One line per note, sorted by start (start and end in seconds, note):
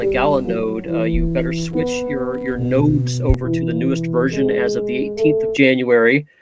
0.00 0.43 G3
0.46 0.85 F#3
0.85 1.71 E3
1.73 2.58 B3
2.58 3.43 B2
3.44 4.29 E3
4.32 5.16 G#3
5.16 5.57 A3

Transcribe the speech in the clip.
a Gala node, uh, you better switch your your nodes over to the newest version as of the 18th of January